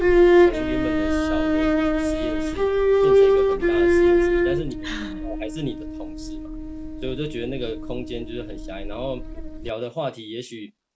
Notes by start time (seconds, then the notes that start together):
0.00 F4
0.51 D#4
2.56 G4
3.61 F4
4.61 D#4